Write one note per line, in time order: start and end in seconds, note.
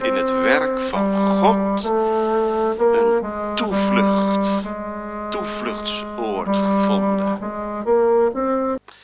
0.00 0.91 C4
0.93 1.83 G3
1.83 2.75 A3
2.78 3.21 A#3
3.21 3.68 G#3
3.70 4.62 G3
4.63 6.45 G#3
6.45 7.37 G3
7.41 7.85 G#3
7.85 8.31 A#3
8.33 8.78 C4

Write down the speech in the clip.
in het werk van God een toevlucht, toevluchtsoord gevonden.